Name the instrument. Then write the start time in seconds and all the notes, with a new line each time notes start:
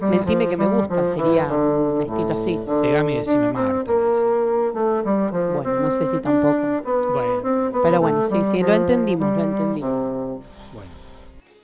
bassoon
0.00 G3
0.24 F3
0.57 G3
0.89 F3
1.16 E3
1.47 D3
2.06 A2
2.65 D3
3.25 D4
3.54 C4
3.87 A#3
4.73 A3
5.04 G3
5.31 F3
5.63 C4
6.23 D4
6.84 B3
7.42 C4
7.71 B3
7.99 A3
8.29 G3
8.59 F3
9.18 G3
9.80 C3